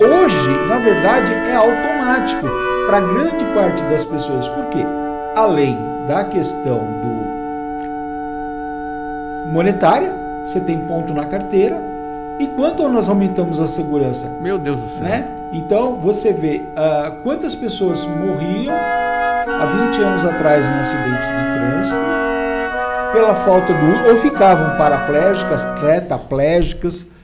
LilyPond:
<<
  \new Staff \with { instrumentName = "flute" } { \time 4/4 \tempo 4 = 74 d''4 e''4 fis''4 d''4 | e''4 fis''2.~ | fis''1~ | fis''1~ |
fis''1~ | fis''2. f''4 | fis''2 e''2 | dis''4 cis''2 dis''4 | }
  \new Staff \with { instrumentName = "oboe" } { \time 4/4 a'2. b'4 | a'1~ | a'1~ | a'1~ |
a'1~ | a'2. gis'4 | fis'4 gis'2 fis'4~ | fis'4 gis'4 fis'2 | }
  \new Staff \with { instrumentName = "clarinet" } { \time 4/4 fis'4 e'4 d'8 e'8 fis'4 | e'4 d'2.~ | d'1~ | d'1~ |
d'1~ | d'1 | cis'4 dis'4 cis'2 | b2 ais4 fis4 | }
  \new Staff \with { instrumentName = "bassoon" } { \time 4/4 d'4 cis'4 d'8 cis'8 b4 | cis'4 d'2 d4~ | d1~ | d1~ |
d1~ | d2 d'4 b4 | ais4 c'4 cis'4 ais4 | b4 e4 fis4 b,4 | }
>>